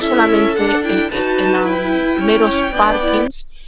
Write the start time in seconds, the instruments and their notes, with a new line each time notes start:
0.00 cello C#4, viola E4, violin A4 E5
0.55 cello D4, viola D4, violin F#5
0.83 viola E4, violin G5
1.10 cello D#4, viola F#4, violin B4 A5
1.63 viola E4, cello E4, violin G5
2.19 cello C#4, violin C#5
2.71 cello B3, viola D4, violin D5
3.02 viola E4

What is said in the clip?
solamente en, meros parkings,